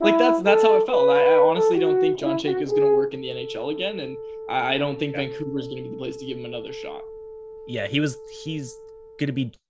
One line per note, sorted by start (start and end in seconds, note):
0.01 0.44 E4
0.44 0.88 A4
0.89 1.55 B4
1.55 1.74 A4
1.74 2.18 F#4
2.21 2.43 E4
2.44 2.66 F#4
2.67 3.10 G#4
3.10 9.55 A4